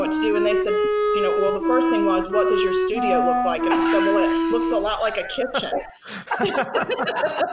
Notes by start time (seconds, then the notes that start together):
0.00 D#4
0.32 F4
0.48 F#4
0.65 G#4
1.59 E4
2.29 F#4
2.91 B3
3.56 E4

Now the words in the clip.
what to do." And they said, "You know, well, the first thing was, what does your studio look like?" And I said, "Well, it looks a lot like a kitchen."